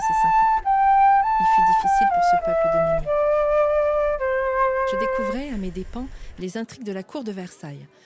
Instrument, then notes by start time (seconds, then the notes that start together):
flute
0.00 A5
0.64 G5
1.22 A5
1.83 G5
2.10 F5
2.40 E5
3.05 D5
4.19 C5